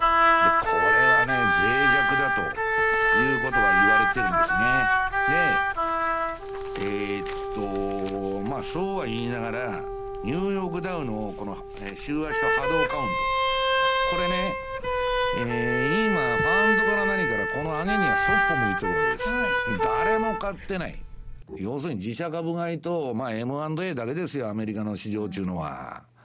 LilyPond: \new Staff \with { instrumentName = "oboe" } { \time 4/4 \tempo 4 = 94 e'4 a'4 g'2 | a'4. g'4 fis'16 e'16 fis'4 | g'4 e'4 g'2~ | g'1~ |
g'2.~ g'16 a'8 b'16~ | b'16 c''2. b'8.~ | b'16 a'2.~ a'8. | g'4. a'8 b'4 a'4 | }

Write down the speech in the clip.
で、これはね、脆弱だということが言われてるんですね。で、えーっと、まあそうは言いながら、ニューヨークダウのこの、えー週足と波動カウント。これね、えー今、ファンドから何からこの上げにはそっぽ向いとるわけです。はい誰も買ってない。要するに自社株買いと、まあ M&A だけですよ、アメリカの市場中のは。